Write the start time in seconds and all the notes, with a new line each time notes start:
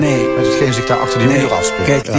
0.00 C3 E4 G4 C5
0.67 C4 G4 C5 E5
1.01 B3
1.35 A3 A4 F5